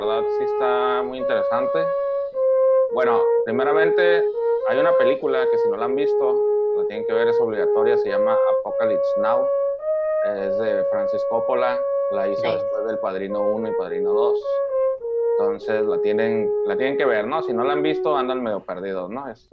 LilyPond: \new Staff \with { instrumentName = "horn" } { \time 4/4 \tempo 4 = 104 gis'2 cis''2 | c''4 ais'4 gis'4. ais'8 | c''4 ais'4 gis'2 | ais'4 gis'4 c''4 cis''4~ |
cis''4 dis''4 cis''2~ | cis''2. c''8 ais'8 | gis'4 cis''8 c''8 ais'4 gis'4~ | gis'2 fis'2 | }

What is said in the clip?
verdad sí está muy interesante. Bueno, primeramente hay una película que si no la han visto, la tienen que ver, es obligatoria, se llama Apocalypse Now. Es de Francis Coppola, la hizo Sí. después del Padrino 1 y Padrino 2. Entonces la tienen, la tienen que ver, ¿no? Si no la han visto, andan medio perdidos, ¿no? Es,